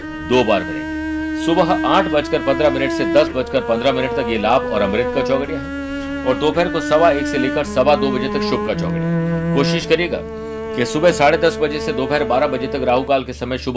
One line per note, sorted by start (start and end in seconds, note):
0.00 2.18 D#4
2.19 3.28 E4
3.30 4.35 A#3
4.35 5.44 B3
5.44 6.54 C#4
6.57 7.64 D4
7.64 8.72 G#3
8.72 9.81 E3
9.82 13.08 A3